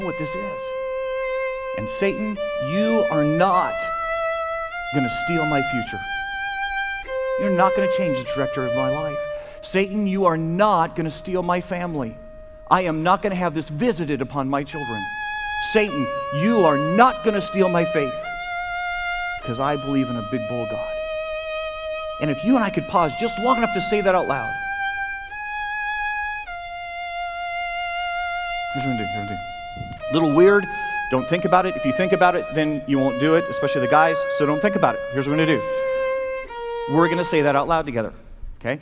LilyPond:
\new Staff \with { instrumentName = "violin" } { \time 4/4 \tempo 4 = 51 c''2 d''4 e''4 | f''4 g''4 c''4 d''4 | dis''1~ | dis''8 gis''4 cis''4 dis''4 f''8~ |
f''8 dis''2. f''8~ | f''8 g''4 gis''4 f''4.~ | f''4. dis''8 gis''8 dis''4. | cis''2 c''4 ais'4 | }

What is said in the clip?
what this is. And Satan, you are not going to steal my future. You're not going to change the trajectory of my life. Satan, you are not going to steal my family. I am not going to have this visited upon my children. Satan, you are not going to steal my faith because I believe in a big bull God. And if you and I could pause just long enough to say that out loud, here's what I'm going to do. Here's I'm do. Little weird. Don't think about it. If you think about it, then you won't do it, especially the guys. So don't think about it. Here's what we're going to do. We're going to say that out loud together. Okay?